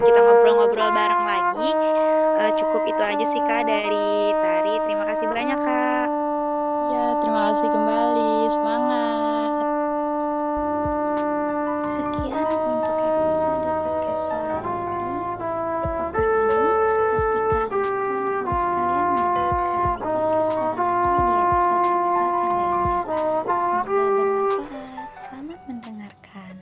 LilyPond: \new Staff \with { instrumentName = "trombone" } { \time 4/4 \tempo 4 = 78 ais4 f'4 dis'2 | d'4 dis'2 d'4~ | d'1~ | d'1 |
dis'2. f'4 | e'4 a'2 g'4 | f'2 dis'4 f'4~ | f'2 dis'8 f'8 g'4 | }